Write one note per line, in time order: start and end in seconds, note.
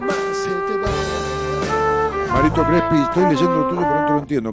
0.00 1.68 G4
1.68 2.10 A4
2.11 2.29 G4
2.29 2.50 F4
2.54 3.17 E4
3.18 3.34 D4
3.34 3.76 C4
3.79 4.22 D4